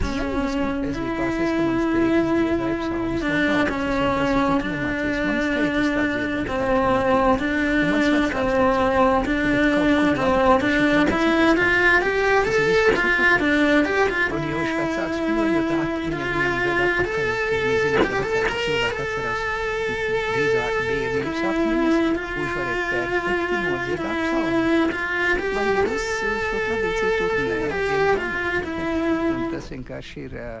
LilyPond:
\new Staff \with { instrumentName = "cello" } { \time 4/4 \tempo 4 = 65 cis'4 e'2~ e'8 d'8 | cis'4 d'2 c'4 | d'4 c'4 d'4 c'8 d'8 | e'8 f'8 g'8 a'8 f'8 d'8 g'16 f'16 e'8~ |
e'4. f'4 a'4 g'16 a'16 | ais'8 a'2~ a'8 e'4 | f'2 e'4 f'8 g'8 | a'2 g'8 f'8 e'4 | }